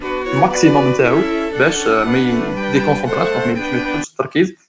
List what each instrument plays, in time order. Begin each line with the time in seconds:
0.00 cello B3, viola D4, violin F#4 B4
0.24 viola E4, violin C#5
0.50 viola F#4, violin B4 D5
1.01 cello C#4, viola E4, violin A4 E5
1.51 cello D4, viola D4, violin F#5
1.78 cello C#4
2.04 cello B3, violin B4
2.29 cello A3
2.52 cello G3, violin G5
3.05 cello A3, viola A4, violin C5 F#5
3.54 cello B3, viola D4, violin B4 G5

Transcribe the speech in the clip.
ال maximum نتاعو باش آه، ما ي déconcentrاش donc باش ما يفقدش التركيز